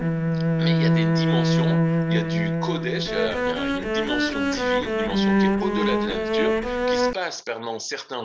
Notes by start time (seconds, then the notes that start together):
0.00 E3
3.06 A3
3.32 B3
3.56 C#4
3.83 A3
4.07 D4
4.32 C#4
4.56 B3
4.84 A3
5.11 G3
5.58 G#3
6.12 A3
6.62 B3